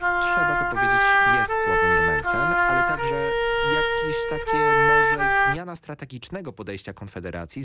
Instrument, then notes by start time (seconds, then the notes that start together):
oboe
0.00 F4
0.74 G4
1.48 A4
2.23 F4
2.97 A#4
4.46 A4
5.18 G4